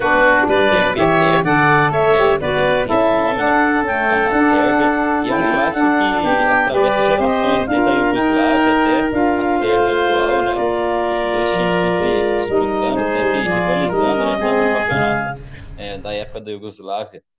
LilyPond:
<<
  \new Staff \with { instrumentName = "clarinet" } { \time 4/4 \tempo 4 = 125 b'4 d''4 e''4 fis''4 | e''4 d''4 e''4 fis''4 | g''4 fis''2 g''4 | fis''4 g''4 d''4 dis''4 |
f''4 g''2 f''4~ | f''2 d''2~ | d''2 dis''4 c''4 | d''4 dis''2 f''4 | }
  \new Staff \with { instrumentName = "oboe" } { \time 4/4 fis'4 b'4 cis''4 d''4 | cis''4 b'4 a'2~ | a'1~ | a'4 g'4 b'4 c''4 |
ais'1 | c''2 ais'2~ | ais'2. gis'4~ | gis'4 ais'4 gis'2 | }
  \new Staff \with { instrumentName = "saxophone" } { \time 4/4 d'2 g'4 a'4~ | a'8 g'8 fis'4 e'4 d'4 | a4 d'2 e'4 | d'2 g'2 |
f'4 dis'2 f'4~ | f'1~ | f'2 dis'2 | f'4 dis'8 cis'8 c'4 gis4 | }
  \new Staff \with { instrumentName = "tuba" } { \time 4/4 b4 g8 fis8 e4 d4 | a4 b4 cis'4 d'4 | cis'4 d'2 cis'4 | d'4 b4 g4 c'4 |
d'4 dis'2 d'4 | a2 ais2 | f4 gis4 g4 gis8 g8 | f4 g4 gis4 cis4 | }
>>